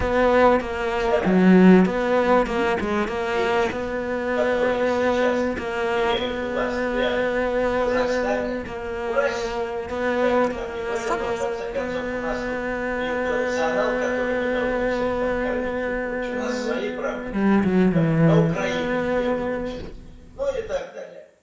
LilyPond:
\new Staff \with { instrumentName = "cello" } { \time 4/4 \tempo 4 = 97 b4 ais4 fis4 b4 | ais8 gis8 ais4 b2~ | b4 ais4 b2~ | b2 ais2 |
b4 ais2 b4~ | b1~ | b1 | g8 fis8 e4 b2 | }